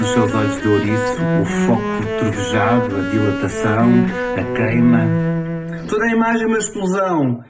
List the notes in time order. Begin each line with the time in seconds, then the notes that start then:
0.00 B3
0.29 C#4
0.60 D#4
0.87 B3
1.17 E3
1.47 F#3
1.74 G#3
2.03 A3
2.35 B3
2.90 C#4
3.50 A3
3.80 F#3
4.10 B3
4.40 B2
4.69 E3